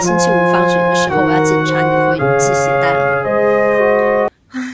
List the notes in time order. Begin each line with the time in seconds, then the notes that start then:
0.00 F3 F4 G#5
0.06 C5
1.09 D#3 F#4 A#4 F#5
1.66 C5
2.18 C#3 G#4 C#5 F5
3.23 G#3 C5 D#5
3.79 F#4